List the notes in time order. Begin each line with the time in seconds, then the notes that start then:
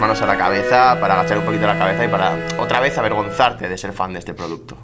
0.00 A#3 C#4 C#5 F#5
0.44 B3 F#4 B4 D#5
0.83 E3 G#4 E5